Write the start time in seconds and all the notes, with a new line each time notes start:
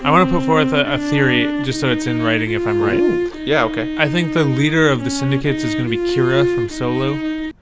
0.00 C4
0.84 D4
1.68 D#4
2.47 F4
3.33 D#4
4.98 C#4
5.44 D#4
5.85 F4
6.69 D#4